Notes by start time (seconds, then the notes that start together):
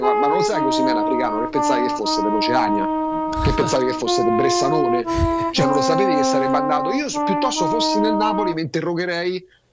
0.00 G#4
0.50 D#4
1.51 D4
2.00 D#4
4.02 F4
5.02 E4
5.53 C4
7.11 D4
7.53 D#4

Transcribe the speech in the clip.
Ma, ma non lo sai che Osimena è africano? Che pensavi che fosse dell'Oceania? Che pensavi che fosse del Bressanone? Cioè, non lo sapevi che sarebbe andato? Io, piuttosto fossi nel Napoli, mi interrogherei